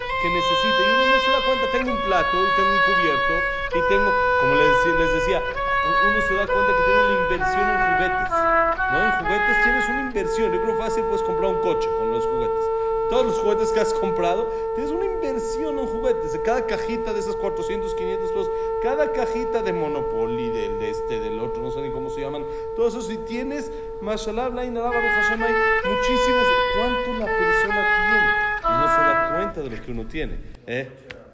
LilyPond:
\new Staff \with { instrumentName = "oboe" } { \time 4/4 \tempo 4 = 65 c''2 cis''2 | b'2 cis''4 b'4 | fis'4 e'8 fis'8 gis'4 a'4~ | a'1~ |
a'1~ | a'1~ | a'2. gis'8 a'8 | b'4. a'8 gis'4 e'4 | }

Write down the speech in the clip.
que necesita. Y uno no se da cuenta, tengo un plato y tengo un cubierto y tengo, como les les decía, uno se da cuenta que tiene una inversión en juguetes. ¿No? En juguetes tienes una inversión. Yo creo fácil puedes comprar un coche con los juguetes. Todos los juguetes que has comprado, tienes una inversión en juguetes. Cada cajita de esas 400, 500 pesos, cada cajita de Monopoly, del de este, del otro, no sé ni cómo se llaman. Todo eso, si tienes, mashallah, baruch Hashem, hay muchísimos. ¿Cuánto la persona tiene? Y no se da cuenta de lo que uno tiene. ¿eh?